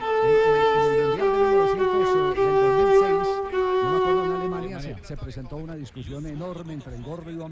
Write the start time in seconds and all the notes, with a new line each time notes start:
0.00 A4
1.19 G4
1.78 F#4
2.35 G4
3.51 F#4